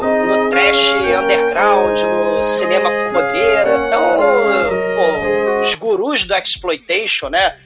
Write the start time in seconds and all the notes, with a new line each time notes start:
0.00 C4 D#4 G#4 D#5
0.50 C#4 F5
1.03 A#3 A#4 G5
1.53 G#3 D#4 C5 G#5
2.58 G#4 D#5
3.11 C#4 C#5 F5
3.64 A#3 C#4 F#5
3.94 D#4
4.16 G#3 F4 F5
4.42 C#4
4.66 F#3 A#4 D#5
5.20 G#3 G#4 C5
5.46 F#4